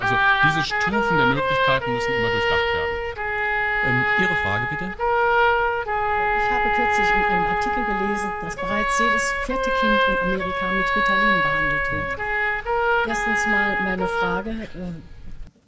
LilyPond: \new Staff \with { instrumentName = "oboe" } { \time 4/4 \tempo 4 = 133 g'4. gis'8 ais'4 c''4 | ais'2. gis'4~ | gis'2. ais'4~ | ais'4 gis'2.~ |
gis'2. cis''4~ | cis''4 c''2 cis''4~ | cis''2. gis'4 | ais'4 gis'2 ais'4 | }